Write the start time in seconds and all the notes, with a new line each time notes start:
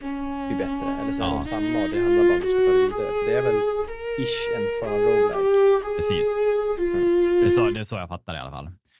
0.00 C#4
1.45 D#4
1.92 F4
2.41 F#4
2.90 G#4
3.87 A#4
4.85 G#4
5.33 G4
5.82 G#4
6.77 F4